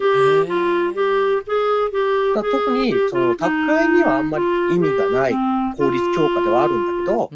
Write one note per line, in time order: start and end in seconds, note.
0.00 0.46 G4
0.46 0.94 F4
0.94 1.42 G4
1.46 1.91 G#4
1.91 2.39 G4
2.39 2.87 G#4
2.88 3.11 G4
3.11 3.35 F4
3.39 4.33 D#4
4.33 4.78 F4
4.78 5.26 G4
5.26 5.74 C4
5.77 7.19 F4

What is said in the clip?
えへだから特に、その、宅配にはあんまり意味がない法律強化ではあるんだけどえ。